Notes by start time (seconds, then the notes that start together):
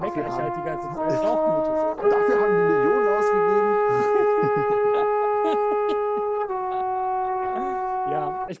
0.00 F4
0.96 D#4
2.01 G#4
6.48 F#4